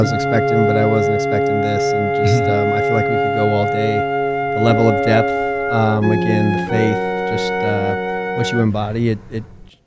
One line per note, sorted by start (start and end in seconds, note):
0.00 4.68 C#3
0.00 8.67 C#4
0.00 6.66 G#4
0.00 6.01 F5
4.69 6.00 C#4
6.00 6.67 F3
6.00 6.68 G#5
6.66 8.69 F#3
6.66 8.66 A#4
6.66 8.68 F#5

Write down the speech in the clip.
was expecting, but I wasn't expecting this, and just um, I feel like we could go all day. The level of depth, um, again, the faith, just uh, what you embody, it, it